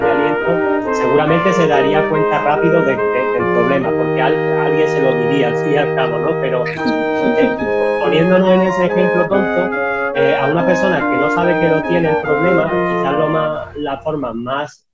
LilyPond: <<
  \new Staff \with { instrumentName = "trumpet" } { \time 4/4 \tempo 4 = 142 ais'2 c''4 d''4 | dis''8 d''8 c''4 ais'4 c''4 | d''4 dis''2.~ | dis''1 |
g''2 gis''2 | ais''4 gis''4 fis''4 f''4 | g''4 gis''4 f''4 g''4 | gis''8 g''8 f''4 dis''4 d''4 | }
  \new Staff \with { instrumentName = "horn" } { \time 4/4 f'4 g'4 a'4 ais'4~ | ais'4 gis'4 ais'4 gis'4~ | gis'4 g'2.~ | g'1 |
ais'2 c''4 cis''4~ | cis''4 c''4 dis''4 cis''4~ | cis''4 c''4 ais'2 | gis'8 ais'8 c''4 ais'8 a'8 ais'4 | }
  \new Staff \with { instrumentName = "trombone" } { \time 4/4 d'4 dis'2 f'4 | dis'1 | f'4 ais2.~ | ais1 |
dis'2. gis'4 | fis'8 f'8 dis'4 gis'2 | ais'4 dis'4 f'4 dis'4~ | dis'8 d'8 c'4 f'2 | }
  \new Staff \with { instrumentName = "tuba" } { \time 4/4 ais4 dis'8 d'8 c'4 ais8 gis8 | g4 gis4 g4 gis4 | f4 dis2.~ | dis1 |
dis'4 cis'8 c'8 gis4 f4 | fis4 gis4 c'4 cis'4 | ais4 c'4 d'4 dis'8 d'8 | c'8 ais8 a8 g8 f4 ais4 | }
>>